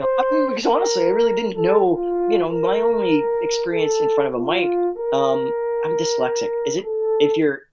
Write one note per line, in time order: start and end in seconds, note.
0.00 0.61 C5
0.64 1.55 A#4
1.55 1.86 A4
1.87 2.48 F4
2.48 3.70 A#4
3.70 4.32 A4
4.35 4.95 F4
4.95 6.81 A#4
6.83 7.42 A4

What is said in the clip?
know, I mean, because honestly, I really didn't know. You know, my only experience in front of a mic. Um, I'm dyslexic. Is it if you're